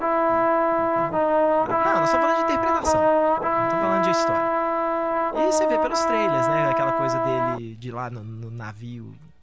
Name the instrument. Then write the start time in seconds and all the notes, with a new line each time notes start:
trombone
0.00 E4
1.11 D#4
1.70 E4
2.84 D#4
3.42 E4
5.34 D#4
5.90 E4